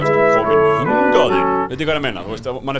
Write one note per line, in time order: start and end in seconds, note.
0.00 0.44 G#3
0.00 0.86 E4
0.00 0.42 B4
0.00 0.42 E5
0.42 0.85 A3
0.42 0.85 A4
0.42 0.85 C#5
0.85 1.26 B3
0.85 1.28 D4
0.85 1.70 F#4
0.85 1.27 B4
1.26 1.69 F#3
1.26 1.70 C#4
1.26 1.71 A4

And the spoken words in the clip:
ertu komin hingaðinn veit ég hvað ég meina, þú veist, að mann